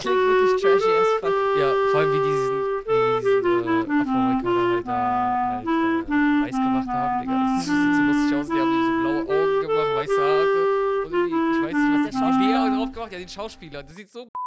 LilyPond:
\new Staff \with { instrumentName = "clarinet" } { \time 4/4 \tempo 4 = 149 fis'4. g'8 a'4 g'4~ | g'2. a'4 | g'8 f'8 e'8 d'8 c'4 f'4 | b2 e'4 d'4 |
c'4 b4 c'4 d'4~ | d'4 e'2 g'4 | a'4 g'2~ g'8 f'8 | e'4 d'4 c'2 | }